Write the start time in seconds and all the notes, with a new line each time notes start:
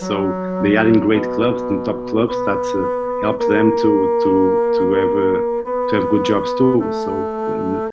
0.00 F#3
1.10 B2
2.26 B3
3.38 A#3
5.63 B3
6.79 A3